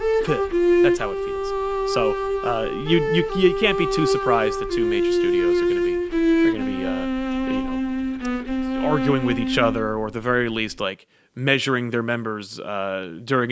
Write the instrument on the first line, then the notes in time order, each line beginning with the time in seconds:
viola
0.00 A4
0.26 G4
0.51 F4
0.99 G4
2.85 A4
3.29 G4
4.69 F4
6.12 E4
6.55 C4
8.20 B3
8.46 C4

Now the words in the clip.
ph. That's how it feels. So uh, you you you can't be too surprised that two major studios are going to be are going to be uh, you know arguing with each other, or at the very least, like measuring their members uh, during